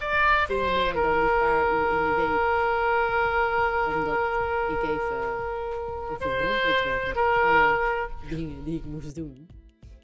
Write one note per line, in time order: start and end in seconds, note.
0.00 0.48 D5
0.49 0.94 C5
0.94 6.18 A#4
6.20 7.15 C5
7.15 8.10 A#4